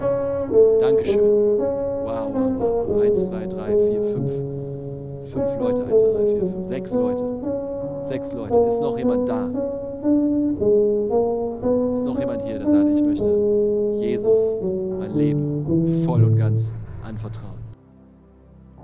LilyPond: \new Staff \with { instrumentName = "tuba" } { \time 4/4 \tempo 4 = 115 cis'4 a4 gis4 cis'4~ | cis'8 c'8 ais8 gis8 fis4 gis4 | cis2~ cis16 cis'8 b8 a8 gis16~ | gis16 fis4 b4 cis'4.~ cis'16~ |
cis'16 ais4 b4 cis'4 d'8.~ | d'16 gis4 ais4 b4 cis'8.~ | cis'16 d'4 gis2 a8. | fis4 d4 e4 a,4 | }